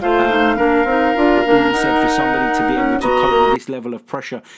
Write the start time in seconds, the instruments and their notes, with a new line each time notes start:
0.00 bassoon A3, clarinet F4, oboe C5, flute F5
0.28 clarinet D#4
0.56 bassoon A#3, clarinet D4, oboe A#4
0.84 bassoon C4, clarinet D#4
1.15 bassoon D4, clarinet F4
1.44 bassoon A#3, clarinet D4
1.71 bassoon D#4, clarinet D#4, flute F#5
2.75 bassoon C#4
3.00 bassoon B3, clarinet F#4, oboe D#5, flute A#5
3.29 bassoon A#3